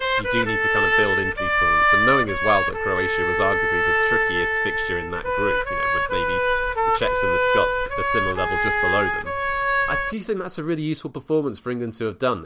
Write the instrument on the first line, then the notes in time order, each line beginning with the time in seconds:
oboe
0.00 C5
0.24 B4
0.45 A4
1.36 D5
2.27 C#5
2.73 A4
5.23 B4
5.65 C#5
6.09 B4
6.75 A4
7.00 B4
7.89 C#5
8.35 G#4
9.25 C#5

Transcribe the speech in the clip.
you do need to kind of build into these tournaments and knowing as well that Croatia was arguably the trickiest fixture in that group, you know, with maybe the Czechs and the Scots a similar level just below them. I do think that's a really useful performance for England to have done.